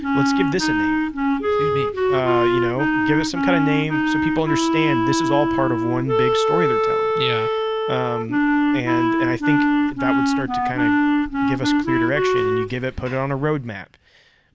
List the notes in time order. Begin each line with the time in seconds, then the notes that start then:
0.00 C#4
0.56 D#4
1.13 C#4
1.40 G#4
1.93 F#4
2.22 F4
2.74 D#4
3.31 C#4
3.86 D#4
4.43 E4
6.06 A4
8.28 D4
8.82 E4
9.39 D4
9.94 C#4
10.46 B3
10.74 D4
11.29 C#4
11.60 D4
11.83 E4
12.12 F#4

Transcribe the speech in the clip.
Let's give this a name. Excuse me. Uh, you know, give it some kind of name so people understand this is all part of one big story they're telling. Yeah. um, and and I think that would start to kind of give us clear direction, and you give it, put it on a roadmap.